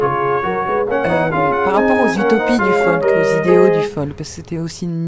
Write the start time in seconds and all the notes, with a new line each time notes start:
0.00 C#3 F4 G#4 C#5
0.42 F#3 F#4 A#4
0.66 G#3 B4
0.87 A#3 C#4 C#5 F#5
1.08 B3 D#4
1.30 C#4 F4 G#4 F5
1.52 F#5
1.72 C4 D#4 G#5
2.16 A#3 C#4 A#4 F#5
2.37 D#4 C5
2.58 G#3 F4 C#5 F5
2.82 C#4
3.01 G3 A#4 D#5
3.44 G#3 G#4 C5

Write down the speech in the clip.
par rapport aux utopies du folk, aux idéaux du folk, parce que c'était aussi une